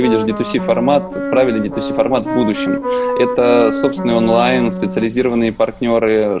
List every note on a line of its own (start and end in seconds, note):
0.00 0.27 A3
0.27 0.55 G#3
0.56 1.10 F#3
1.10 1.66 C#4
1.69 2.24 C#3
2.24 2.52 D#4
2.52 2.80 C#4
2.80 3.37 B3
3.38 3.95 C#4
3.95 5.09 F#3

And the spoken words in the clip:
видишь D2C формат, правильный D2C формат в будущем? Это собственный онлайн, специализированные партнеры,